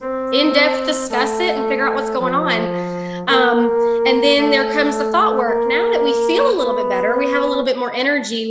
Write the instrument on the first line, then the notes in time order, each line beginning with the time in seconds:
bassoon
0.00 C4
1.09 A3
2.19 F3
3.27 A#3
4.36 A3
5.45 A#3
6.55 B3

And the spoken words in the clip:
in depth discuss it and figure out what's going on. Um, and then there comes the thought work. Now that we feel a little bit better, we have a little bit more energy.